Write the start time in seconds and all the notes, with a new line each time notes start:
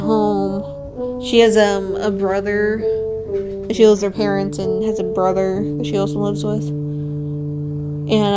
0.00 D4
0.46 C#4
0.96 B3
1.39 A3
1.84 G3
2.79 A3
3.26 G3
3.72 F#3
4.14 D3
4.61 A3
5.55 D3